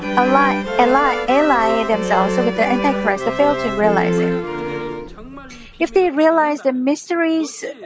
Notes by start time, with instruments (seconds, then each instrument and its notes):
0.00 cello G3, viola D4, violin B4 G5
0.61 cello A3, viola A4, violin C5 F5
0.96 cello B3, violin D5
1.26 cello C4, viola G4, violin E5
1.60 violin C5
1.90 cello F#3, viola A4, violin D5
2.52 viola G4, violin B4
2.58 cello G3
3.16 cello C3, violin C5 E5
3.77 cello F3, viola C4, violin F4 A4
4.41 cello D3, viola A#3, violin A#4